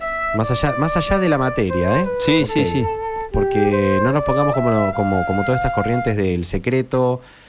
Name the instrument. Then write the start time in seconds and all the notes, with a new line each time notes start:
flute
0.00 E5
0.41 D5
1.68 C5
2.03 B4
2.48 A4
3.31 G4
3.71 C5
4.12 D5
4.53 E5
4.92 F5